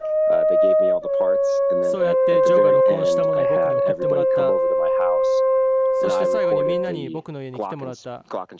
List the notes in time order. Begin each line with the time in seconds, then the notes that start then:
0.00 D#5
1.02 C#5
1.98 C5
2.96 C#5
3.98 C5